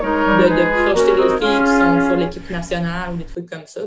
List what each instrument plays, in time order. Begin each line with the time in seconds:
0.00 bassoon G#3, clarinet D#4, oboe A#4, flute C#5
0.25 bassoon G3
0.46 bassoon G#3, oboe G#4, flute B4
0.74 clarinet F4
0.92 bassoon A#3, oboe C#4, clarinet F#4, flute A#4
1.16 bassoon C4, oboe D#4
1.39 clarinet C#4, bassoon C#4, oboe F4, flute G#4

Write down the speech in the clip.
de, projeter des filles qui sont sur l'équipe nationale ou des trucs comme ça.